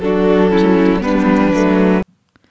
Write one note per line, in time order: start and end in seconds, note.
0.00 1.01 F#3
0.00 0.50 D4
0.00 0.51 F#4
0.00 1.01 A4
0.50 1.00 C#4
0.50 1.01 E4
1.00 1.52 G3
1.00 1.51 B3
1.00 2.03 D4
1.00 2.03 B4
1.53 2.03 F#3
1.53 2.03 A3